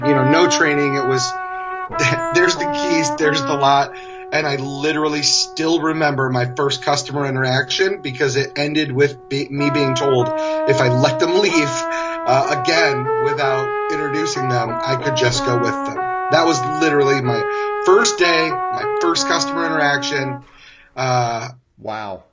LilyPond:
\new Staff \with { instrumentName = "trombone" } { \time 4/4 \tempo 4 = 94 d'4 fis'2 e'4 | d'4 cis'4 fis'2~ | fis'1~ | fis'2. e'4 |
dis'2 e'4. fis'8 | gis'8 a'8 gis'4. fis'8 e'8 dis'8 | cis'4 fis'2 gis'4~ | gis'8 f'8 fis'8 gis'8 cis'2 | }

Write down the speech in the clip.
You know, no training. It was there's the keys, there's the lot. And I literally still remember my first customer interaction because it ended with be, me being told if I let them leave uh, again without introducing them, I could just go with them. That was literally my first day, my first customer interaction. Uh, Wow.